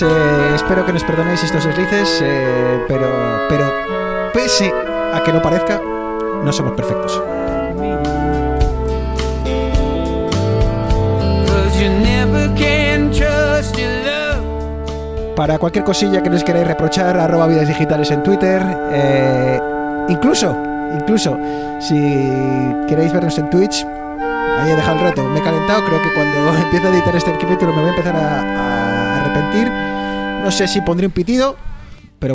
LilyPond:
<<
  \new Staff \with { instrumentName = "flute" } { \time 4/4 \tempo 4 = 62 b'2. e''4 | dis''4 e''4 cis''4 d''8 e''8 | fis''4 e''2.~ | e''1~ |
e''16 fis''2.~ fis''8.~ | fis''1~ | fis''4 g''4 ais''4 a''4~ | a''4 g''2. | }
  \new Staff \with { instrumentName = "oboe" } { \time 4/4 fis'4 gis'2 cis''4~ | cis''8 b'16 a'16 b'4 a'2~ | a'1~ | a'1~ |
a'1~ | a'1~ | a'4 ais'8 c''8 d''2~ | d''8 c''8 b'2. | }
  \new Staff \with { instrumentName = "clarinet" } { \time 4/4 dis'2 e'8 fis'8 gis'4 | a'8 gis'16 fis'16 e'2 fis'8 cis'8 | d'4 cis'2.~ | cis'1~ |
cis'16 d'2.~ d'8.~ | d'1~ | d'2 g'2 | fis'4 d'2. | }
  \new Staff \with { instrumentName = "bassoon" } { \time 4/4 b8 a8 gis8 fis8 e8 dis8 cis4 | fis8 b8 gis8 e8 a8 g8 fis8 e8 | d4 a2.~ | a1~ |
a16 d'2 d4.~ d16~ | d2. d'4~ | d'4 ais8 a8 g4 d'4 | d4 g2. | }
>>